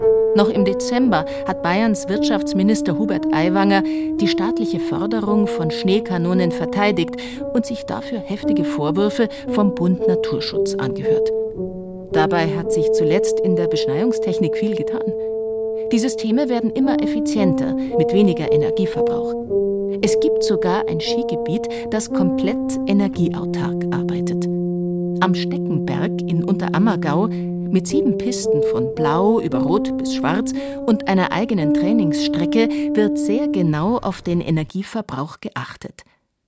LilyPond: \new Staff \with { instrumentName = "tuba" } { \time 4/4 \tempo 4 = 57 a8 b8 cis'4 d'4 dis'4 | e'4 ais4 b4 cis'4 | d'8 cis'8 b8 a8 g8 a8 fis8 g8 | a1 |
d'8 c'8 ais8 a8 ais8 g8 a4 | ais4 c'4 f2~ | f2~ f8 g8 a8 ais8 | c'4 cis'4 d'2 | }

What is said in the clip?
Noch im Dezember hat Bayerns Wirtschaftsminister Hubert Aiwanger die staatliche Förderung von Schneekanonen verteidigt und sich dafür heftige Vorwürfe vom Bund Naturschutz angehört. Dabei hat sich zuletzt in der Beschneiungstechnik viel getan. Die Systeme werden immer effizienter, mit weniger Energieverbrauch. Es gibt sogar ein Skigebiet, das komplett energieautark arbeitet. Am Steckenberg in Unterammergau mit sieben Pisten von Blau über Rot bis Schwarz und einer eigenen Trainingsstrecke wird sehr genau auf den Energieverbrauch geachtet.